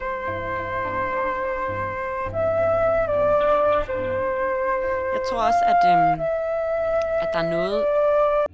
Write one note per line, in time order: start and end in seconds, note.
0.00 2.31 C5
2.32 3.07 E5
3.07 3.84 D5
3.87 5.38 C5
5.38 6.15 F5
6.17 7.70 E5
7.70 8.46 D5